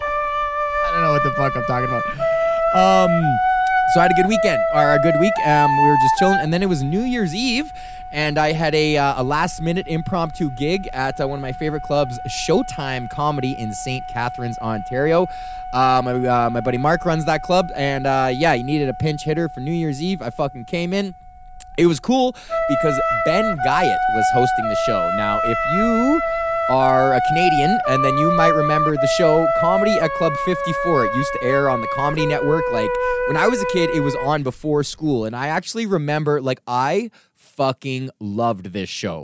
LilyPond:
\new Staff \with { instrumentName = "flute" } { \time 4/4 \tempo 4 = 56 d''2 e''4 fis''4 | e''4 a''8. g''16 fis''2~ | fis''1~ | fis''1~ |
fis''1~ | fis''4 e''4 fis''4 e''4~ | e''4 fis''4 d''4 e''4 | cis''2 b'2 | }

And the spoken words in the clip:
I don't know what the fuck I'm talking about. Um, so I had a good weekend or a good week. Um, we were just chilling, and then it was New Year's Eve, and I had a uh, a last minute impromptu gig at uh, one of my favorite clubs, Showtime Comedy in St. Catharines, Ontario. Uh, my uh, my buddy Mark runs that club, and uh, yeah, he needed a pinch hitter for New Year's Eve. I fucking came in. It was cool because Ben Guyatt was hosting the show. Now, if you are a Canadian, and then you might remember the show Comedy at Club 54. It used to air on the Comedy Network. Like when I was a kid, it was on before school. And I actually remember, like, I fucking loved this show.